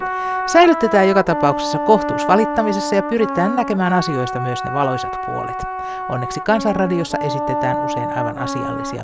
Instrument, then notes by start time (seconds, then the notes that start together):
trombone
0.00 F#4
0.62 E4
1.29 D4
3.16 C#4
3.80 F#4
6.47 C#4
7.09 D4
8.34 C#4